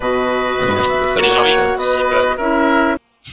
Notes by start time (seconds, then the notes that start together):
0.00 B2 F#4 B4 D#5
0.57 B3
0.88 E5
1.18 A#3 C#5 F#5
1.76 B3 B4 D#5
2.36 C#4 E4 A#4 E5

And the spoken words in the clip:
Ah, merde. ça a et les bien gens, marché. ils se hein. sont dit, bah non.